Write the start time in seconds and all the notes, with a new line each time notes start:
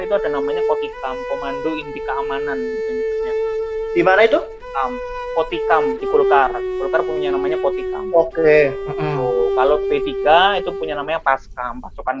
0.00 A4
0.92 B4
1.81 A4
4.60 B4
5.50 A4
6.00 G4
6.42 F#4
8.32 G4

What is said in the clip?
itu ada namanya Kotikam Komando Inti Keamanan gitu nyebutnya Di mana itu? Kam Kotikam di Kulkar Kulkar punya namanya Kotikam Oke. Mm-mm. Tuh, kalau P3 itu punya namanya Paskam Pasukan